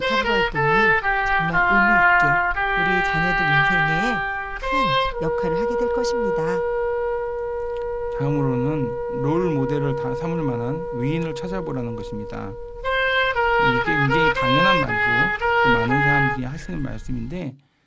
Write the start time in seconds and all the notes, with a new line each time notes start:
0.00 C5
0.24 A#4
0.54 A4
1.02 G4
1.52 F4
2.54 G4
4.62 C5
5.13 A#4
12.83 C5
13.34 A#4
13.85 G#4
14.09 A#4
14.35 C5
14.87 G#4
15.40 A#4
15.88 G#4